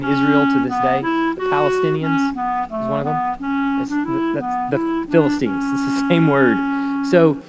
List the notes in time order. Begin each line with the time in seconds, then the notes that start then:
0.01 C#4
0.68 B3
1.01 E4
1.36 F#4
1.99 C#4
2.33 B3
2.69 A3
3.02 B3
3.38 C#4
3.87 D4
4.04 E4
4.38 B3
4.71 E4
5.07 D4
5.41 C#4